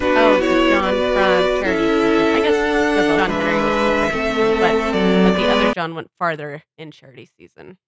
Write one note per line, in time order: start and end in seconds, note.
0.00 1.64 B3
0.00 0.39 D4
0.00 0.83 F#4
0.00 0.41 B4
0.39 0.80 E4
0.39 0.82 C#5
0.82 1.64 F#4
0.82 1.64 B4
0.82 1.64 D5
1.64 2.46 C#4
1.64 2.46 E4
1.64 3.27 A4
1.64 2.46 E5
2.47 3.27 D4
2.47 4.11 D4
2.47 3.30 F#5
3.27 4.09 G#3
3.27 4.10 B4
3.27 4.92 E5
4.11 4.93 A3
4.11 5.35 C4
4.11 5.35 A4
4.92 5.34 F#3
4.92 5.73 D5
5.36 5.73 G#3
5.36 5.73 B3
5.36 5.73 B4